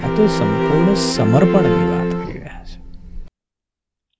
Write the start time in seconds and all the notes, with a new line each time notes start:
0.00 E3 C4 G4 A#4
1.13 F3 F4 A4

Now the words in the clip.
આ તો સંપૂર્ણ સમર્પણની વાત કરી રહ્યા છે.